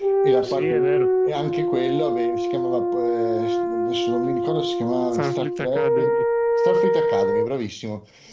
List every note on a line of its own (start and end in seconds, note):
0.00 0.44 G4
0.45 1.33 F#4
1.34 5.73 F4
5.73 7.49 A#4